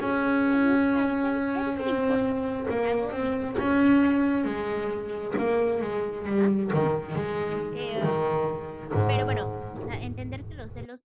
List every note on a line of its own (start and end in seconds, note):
0.00 1.77 C#4
1.77 2.67 C4
2.70 3.11 A#3
3.11 3.55 C4
3.58 4.44 C#4
4.44 5.34 G#3
5.37 5.81 A#3
5.81 6.26 G#3
6.26 6.70 G3
6.73 7.15 D#3
7.15 8.03 G#3
8.03 8.92 D#3
8.93 9.83 G#2